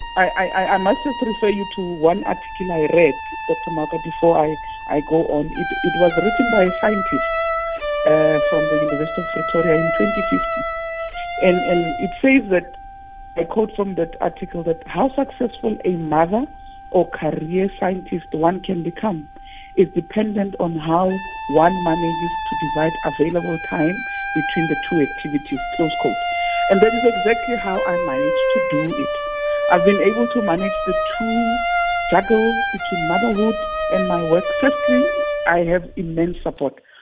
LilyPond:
\new Staff \with { instrumentName = "violin" } { \time 4/4 \tempo 4 = 54 ais''2 a''2~ | a''4 g''8 f''8 e''4 d''4 | e''2 f''4 g''4~ | g''1~ |
g''2. a''4~ | a''4 g''2 f''4~ | f''4 c''4 d''4. dis''8 | f''4 g''8 f''8 dis''4 d''4 | }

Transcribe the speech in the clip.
I, I, I must just refer you to one article I read, Dr. Malka, before I, I go on. It, it was written by a scientist uh, from the University of Pretoria in 2050. And, and it says that I quote from that article that how successful a mother or career scientist one can become is dependent on how one manages to divide available time between the two activities, close quote. And that is exactly how I managed to do it. I've been able to manage the two juggle between motherhood and my work. Firstly, I have immense support